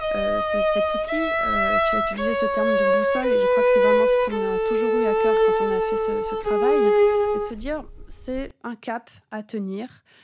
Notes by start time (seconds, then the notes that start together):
0.00 D#5
1.07 E5
2.17 C#5
3.22 B4
4.30 A4
6.43 G#4